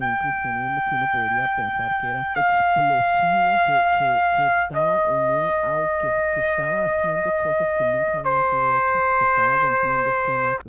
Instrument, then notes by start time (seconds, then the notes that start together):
trumpet
0.00 G5
2.35 F5
4.73 D#5
8.24 C5